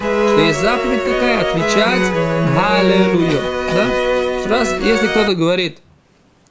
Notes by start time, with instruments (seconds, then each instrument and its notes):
0.00 cello G#3, viola G#4, violin B4 E5
0.52 cello A#3, viola F#4, violin C#5
1.07 cello B3, violin D#5
1.34 cello A#3
1.55 cello G#3, viola G#4, violin B4 E5
1.85 cello F#3, violin F#5
2.12 cello E3, violin C#5
2.65 cello F#3, viola F#4, violin A#4
3.16 cello B3, violin B4 D#5
4.54 violin E5
4.77 cello A#3, violin C#5 F#5
5.05 violin D#5